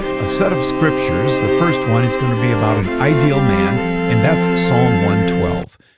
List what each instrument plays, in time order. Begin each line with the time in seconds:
0.00 cello C3, viola D#4, violin G4 C5
1.89 cello C4
2.35 cello A#3, viola D4
2.84 cello A3, viola C4, violin F4 F5
3.29 cello G3, violin G4
3.74 violin A4
3.81 cello F3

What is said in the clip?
a set of scriptures. The first one is going to be about an ideal man, and that's Psalm 112.